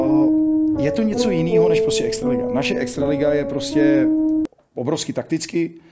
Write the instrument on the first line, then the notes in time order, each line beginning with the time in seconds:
tuba
0.00 D#4
0.75 C#4
1.14 B3
1.48 A3
2.21 B3
2.98 C#4
3.71 D#4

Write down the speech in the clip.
je to něco jiného než prostě Extraliga. Naše Extraliga je prostě obrovsky takticky,